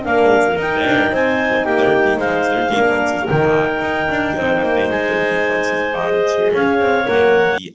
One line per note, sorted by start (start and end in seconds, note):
0.00 0.56 A#3
0.00 0.54 D4
0.00 1.11 A#4
0.00 0.58 F5
0.56 0.83 D#4
0.56 2.74 D#4
0.56 1.14 G5
0.84 1.11 D4
1.11 1.65 C4
1.11 1.65 C5
1.11 1.64 G#5
1.64 2.17 A#3
1.64 2.16 G4
1.64 2.18 G5
2.16 2.71 G#3
2.16 2.70 C5
2.16 3.27 F5
2.72 3.29 A#3
2.72 3.25 D4
2.72 4.34 A#4
3.25 3.81 D#3
3.25 5.95 D#4
3.25 4.90 G5
3.81 4.08 D#4
4.10 4.37 D4
4.35 4.62 C4
4.35 6.51 C5
4.62 4.89 A#3
4.89 6.52 G#3
4.89 5.96 G#5
5.96 7.04 G#4
5.96 6.50 D#5
6.53 6.79 C#4
6.53 7.58 C#5
6.53 7.08 F5
6.79 7.06 C4
7.04 7.58 A#3
7.04 7.58 A#4
7.04 7.58 F#5